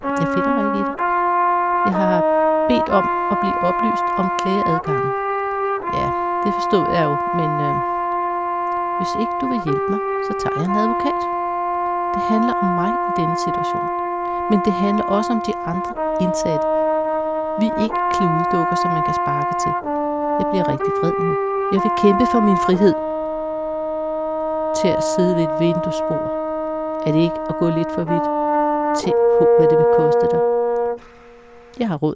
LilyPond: \new Staff \with { instrumentName = "trombone" } { \time 4/4 \tempo 4 = 62 cis'4 f'4 dis'4 f'4~ | f'4 g'4 f'2~ | f'2 g'4 f'4~ | f'1~ |
f'8 dis'2 f'4.~ | f'8 d'4 g'4 f'4 dis'8~ | dis'1~ | dis'4 d'4 ais2 | }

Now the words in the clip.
Jeg finder mig ikke i det. Jeg har bedt om at blive oplyst om klageadgangen. Ja, det forstod jeg jo, men øh, hvis ikke du vil hjælpe mig, så tager jeg en advokat. Det handler om mig i denne situation. Men det handler også om de andre indsatte. Vi er ikke kludedukker, som man kan sparke til. Jeg bliver rigtig vred nu. Jeg vil kæmpe for min frihed. Til at sidde ved et vinduesbord. Er det ikke at gå lidt for vidt? Tænk på, hvad det vil koste dig. Jeg har råd